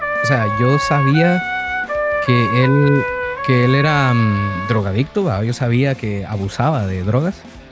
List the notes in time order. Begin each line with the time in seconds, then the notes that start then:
0.00 D5
0.38 C#5
1.13 F#5
1.88 D5
2.25 C#5
2.62 B4
3.36 C#5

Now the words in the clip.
o sea, yo sabía que él, que él era mm, drogadicto, yo sabía que abusaba de drogas,